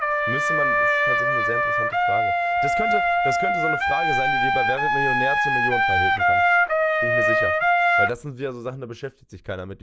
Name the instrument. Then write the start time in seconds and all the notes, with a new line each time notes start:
trumpet
0.00 D5
1.91 F5
3.80 G5
4.76 G#5
5.71 G5
6.19 F5
6.68 D#5
7.60 F5